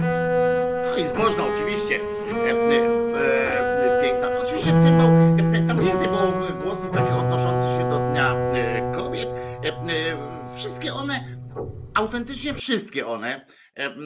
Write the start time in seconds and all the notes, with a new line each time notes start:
0.00 B3
1.16 G#3
2.31 A#3
3.48 B3
4.63 E3
5.81 F#3
6.94 B2